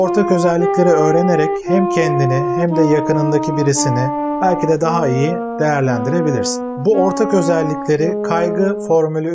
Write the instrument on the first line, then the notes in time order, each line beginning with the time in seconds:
saxophone
0.00 F4
0.55 G4
1.61 F4
2.66 D#4
3.70 D4
4.77 A#3
5.81 B3
6.86 C#4
7.91 G#3